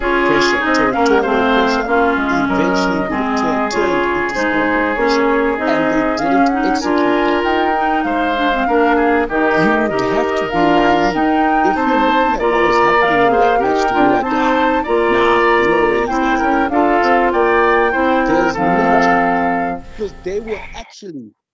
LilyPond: <<
  \new Staff \with { instrumentName = "flute" } { \time 4/4 \tempo 4 = 97 cis''4 dis''8 f''16 fis''16 f''2 | dis''2 cis''4 c''4 | cis''4 dis''4 f''8 fis''8 gis''4 | g''4 f''2 dis''4~ |
dis''4 f''4 g''4 a''4 | ais''4 f''4 g''4 a''4 | ais''2 g''4 f''4 | g''2 f''2 | }
  \new Staff \with { instrumentName = "oboe" } { \time 4/4 gis'4. ais'8 c''4 f'4 | ais'4 gis'2.~ | gis'2. ais'4~ | ais'4 c''4 ais'8 gis'8 g'4 |
ais'2. c''4 | d''4. c''8 ais'4 c''4 | d''2 c''8 ais'8 a'4 | d''4 c''8 ais'8 a'2 | }
  \new Staff \with { instrumentName = "clarinet" } { \time 4/4 f'4 dis'8 cis'8 c'4 cis'4~ | cis'4 c'4 f'4 dis'4 | cis'4 dis'4 cis'8 dis'8 f'4~ | f'8 dis'4 d'16 c'16 d'4 dis'4 |
g'4 f'4 dis'2 | f'4 ais'8 gis'8 g'8 f'8 dis'4 | f'2 e'4 f'4~ | f'4 e'4 c'2 | }
  \new Staff \with { instrumentName = "bassoon" } { \time 4/4 cis'4 c'8 ais8 a4 ais8 gis8 | fis4 gis4 cis4 gis4 | ais4 c'4 cis'4 d'4 | dis'4 gis4 ais4 dis4 |
dis'4 d'4 dis'4 c'4 | ais2 dis'8 d'8 c'4 | ais2 c'8 cis'8 d'8 c'8 | ais4 c'4 f2 | }
>>